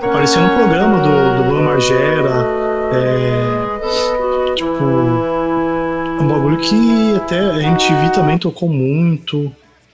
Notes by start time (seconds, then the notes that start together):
0.00 A#3 C#4 C#5 F#5
0.78 F#3 F#4 A#4
1.53 B3 B4 D#5
2.29 A3
3.04 G#3 G#4
3.79 B3 A4
4.18 F#4
4.56 E3 E4 G#5
6.85 E4
7.60 D#4 F#4 F#5